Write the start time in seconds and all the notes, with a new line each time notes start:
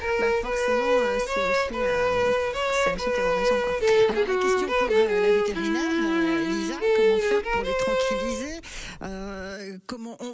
0.00 A#4
0.44 B4
1.26 C#5
1.72 B4
2.53 C#5
2.98 B4
3.80 A4
4.14 G#4
4.27 F#4
4.68 B4
4.88 A4
5.08 G#4
5.54 E4
6.80 A4
7.21 G#4
7.43 A#4
7.63 C5